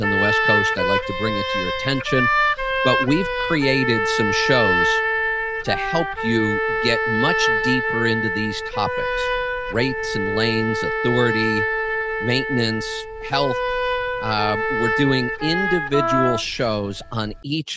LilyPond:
\new Staff \with { instrumentName = "oboe" } { \time 4/4 \tempo 4 = 117 a'4. b'8 c''2 | d''4 c''4 b'4 a'4~ | a'2. g'4 | a'1~ |
a'4 b'2 a'4~ | a'1~ | a'2 b'2 | a'2 gis'4 e'4 | }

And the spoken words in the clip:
on the West Coast, I'd like to bring it to your attention. But we've created some shows to help you get much deeper into these topics rates and lanes, authority, maintenance, health, uh, we're doing individual shows on each